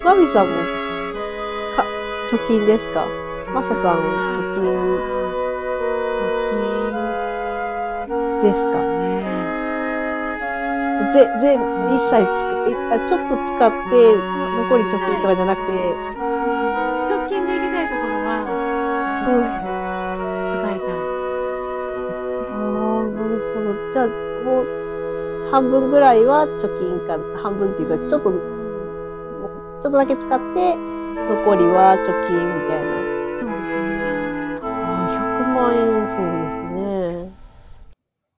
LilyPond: <<
  \new Staff \with { instrumentName = "flute" } { \time 4/4 \tempo 4 = 52 e''4 dis''4 cis''2 | dis''2 f''4 fis''4 | dis''4 f''4 fis''4 gis''4 | ais''2 fis''4 gis''4 |
fis''4. e''8 dis''2 | e''1~ | e''2. d''8 c''8 | b'2 a'2 | }
  \new Staff \with { instrumentName = "oboe" } { \time 4/4 cis''4 b'2 ais'4 | b'2. ais'4 | gis'2 ais'4 b'8 cis''8~ | cis''2 ais'4 gis'4 |
cis''4 b'8 ais'8 b'2~ | b'1~ | b'2. a'4~ | a'4 gis'4 e'2 | }
  \new Staff \with { instrumentName = "clarinet" } { \time 4/4 gis'2. fis'4~ | fis'2 gis'4 cis'4 | dis'4 cis'4. fis'4 f'8 | fis'2 cis'8 dis'8 e'8 dis'8 |
cis'4 fis'2. | gis'1~ | gis'2 e'2 | f'4 e'8 d'8 c'2 | }
  \new Staff \with { instrumentName = "bassoon" } { \time 4/4 cis'4 gis4 e4 fis4 | b4 ais4 gis4 ais4 | c'4 cis'4 ais4 cis'4 | fis4. gis8 ais8 b8 cis'8 b8 |
ais8 gis8 fis4 b4 b,4 | e1~ | e2 gis4 a4 | d4 e4 a,2 | }
>>